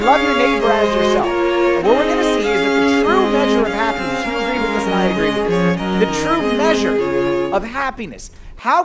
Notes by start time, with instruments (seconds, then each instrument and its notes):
0.00 cello C#4, viola G#4, violin C#5 F5
0.60 cello G#3, violin C5 D#5
0.91 viola F#4
1.21 cello A#3, viola F4, violin A#4 C#5
1.81 cello C4, viola D#4, violin G#4 D#5
2.43 cello C#4, viola C#4, violin F5
3.03 cello G#3, viola C4, violin D#5
3.64 viola C#4, cello C#4, violin F5
3.97 cello C4
4.23 cello A#3, violin A#4
4.57 cello G#3
4.85 cello F#3, violin D#5
5.14 cello G#3, violin G#4
5.48 cello F3, violin C#5
5.76 cello F#3, violin A#4 D#5
6.07 cello D#3
6.36 cello G#3, viola C4, violin G#4
6.98 cello C#3, viola F4, violin C#5